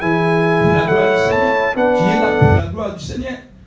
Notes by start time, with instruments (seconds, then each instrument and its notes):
0.00 tuba E3, trombone E4, horn G#4, trumpet G#5
0.86 tuba A3, horn C#5, trumpet F#5
1.31 trumpet A5
1.75 tuba B3, trombone D4, horn B4, trumpet F#5
2.16 horn A4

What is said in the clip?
Pour la gloire du Seigneur. Tu es là pour la gloire du Seigneur.